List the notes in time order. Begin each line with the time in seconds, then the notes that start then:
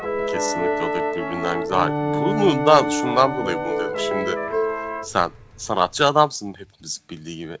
0.00 G#3 E4 B4 E5
0.31 D4
0.56 A3 A4
1.16 C#4
1.68 D3 D4 F#5
2.82 D4
3.10 C#4
3.38 B3 B4
3.66 A3
3.93 G#3 E4 E5
4.35 D5
4.50 A3 A4 C5